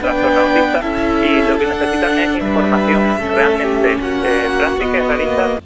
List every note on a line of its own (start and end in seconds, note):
0.00 0.81 B3
0.00 0.80 D4
0.00 0.80 B4
0.00 0.81 G5
0.80 1.60 C#4
0.80 1.62 E4
0.80 2.40 A4
0.80 1.59 E5
1.59 2.40 D4
1.59 3.19 D4
1.59 2.39 F#5
2.39 3.17 G3
2.39 3.19 B4
2.39 3.99 E5
3.17 3.97 A3
3.17 4.79 C#4
3.17 3.59 A4
3.62 4.01 G4
4.00 4.77 A#3
4.00 5.60 F#4
4.00 4.79 F#5
4.77 5.57 B3
4.77 5.20 B3
4.77 5.59 D#5
5.20 5.60 A#3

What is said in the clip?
trastorno autista y lo que necesitan es información realmente eh, práctica y realista